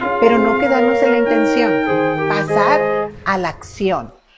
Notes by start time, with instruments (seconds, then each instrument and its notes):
0.00 tuba C#4, trombone F4, horn G#4, trumpet F5
0.34 tuba C4
0.64 tuba A#3, trombone A#4, horn C#5
1.25 tuba D#4, trumpet G5
1.86 tuba D#3, trombone G#4, horn C5
2.17 trombone G4, horn A#4
2.47 tuba G#3, trombone G#4, horn C5, trumpet D#5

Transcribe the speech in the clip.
pero no quedarnos en la intención, pasar a la acción,